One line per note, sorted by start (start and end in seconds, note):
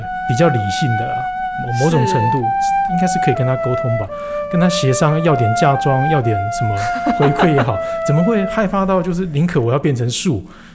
0.00 1.66 F#5
1.66 1.90 G5
1.92 2.40 A5
2.41 2.88 G5
2.88 3.34 F#5
3.34 4.06 E5
4.07 5.26 D5
5.26 5.73 F5
5.73 6.21 G5
6.21 7.65 F5
7.66 8.62 E5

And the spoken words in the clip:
比较理性的啦，某某种程度应该是可以跟他沟通吧，跟他协商要点嫁妆，要点什么回馈也好，怎么会害怕到就是宁可我要变成树，